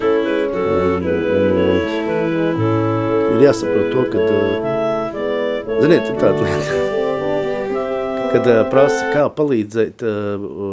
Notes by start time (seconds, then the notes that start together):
0.00 A3 C#4 E4 A4
0.24 G#3 B4
0.52 F#3 F#4 A4
1.01 G#3 B3 E4 B4
1.54 A3 C#5
1.80 A3
2.06 E3 B4
2.30 G#3
2.52 A2 C#4 A4
3.07 A3
3.58 G#3 B3 B4
4.08 A3 C#5
4.62 C#3 E5
5.12 G#3 B3 D5
5.63 A3 C#5
6.14 D3 F#4 D5
6.65 G3 B3 G4
6.89 A3 C4
7.18 B3 D4
7.41 G3 B3
7.69 C4 E5
8.20 B3
8.70 A3 A4 F#5